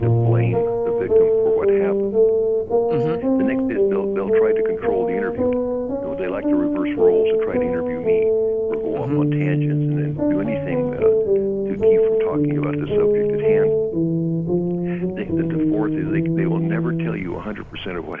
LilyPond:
\new Staff \with { instrumentName = "tuba" } { \time 4/4 \tempo 4 = 112 ais,4 ais4 a4 g4 | a4 ais4 c'4 g4 | a4 ais4 b4 cis'4 | d'4 a4 b4 a4~ |
a4 d2 d'8 cis'8 | b8 a8 g4 a4 d4 | gis4 a4 e4 f4 | fis8 e8 dis4 e2 | }